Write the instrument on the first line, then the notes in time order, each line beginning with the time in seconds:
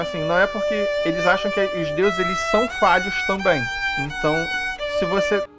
violin
0.00 D5
2.01 E5
2.69 F#5
3.38 G5
4.09 F#5
4.78 D5